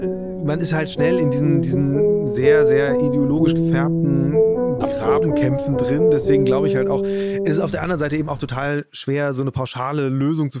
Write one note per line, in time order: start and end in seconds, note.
0.00 0.95 F#3
0.97 1.42 B3
1.42 1.66 E3
1.70 1.93 F#3
1.93 2.40 G#3
2.42 2.87 A3
2.87 3.34 B3
3.37 4.32 E3
4.32 4.55 A3
4.55 4.78 B3
4.80 5.03 C#4
5.03 5.27 A3
5.29 5.48 D4
5.48 5.72 C#4
5.73 5.96 B3
5.96 6.20 A3
6.24 7.67 G3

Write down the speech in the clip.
man ist halt schnell in diesen, diesen sehr, sehr ideologisch gefärbten Absolut. Grabenkämpfen drin. Deswegen glaube ich halt auch, es ist auf der anderen Seite eben auch total schwer, so eine pauschale Lösung zu